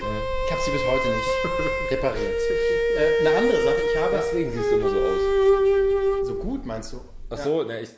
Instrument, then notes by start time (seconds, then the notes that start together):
viola
0.00 C5
2.15 A#4
4.56 G#4
4.82 G4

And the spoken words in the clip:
Ich habe sie bis heute nicht repariert. Äh, eine andere Sache, ich habe Deswegen siehst du immer so aus. so gut, meinst du? Ach so, ne, ich.